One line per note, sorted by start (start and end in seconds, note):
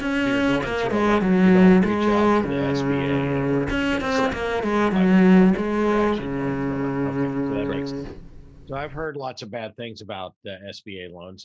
0.00 0.62 C#4
0.63 0.91 A#3
0.91 1.21 G#3
1.21 1.82 F#3
1.84 2.44 G#3
2.44 3.67 C#3
3.69 4.00 C#4
4.01 4.32 C4
4.32 4.63 A#3
4.63 4.91 G#3
4.91 5.53 F#3
5.56 6.18 G#3
6.19 8.04 C#3